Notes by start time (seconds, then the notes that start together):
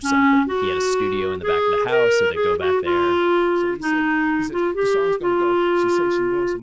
0.02 C#4
0.46 F#4
1.41 G#4
1.88 A#4
2.34 G#4
2.58 F#4
2.83 F4
3.79 D#4
4.51 F4
4.74 G4
5.20 F4